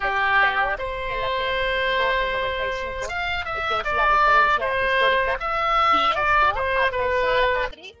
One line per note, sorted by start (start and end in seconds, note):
0.00 0.77 G4
0.78 3.08 C5
3.08 3.45 F5
3.45 3.83 E5
3.84 4.60 D5
4.60 5.37 C5
5.40 6.15 E5
6.15 6.53 D5
6.55 6.91 C5
6.91 7.68 B4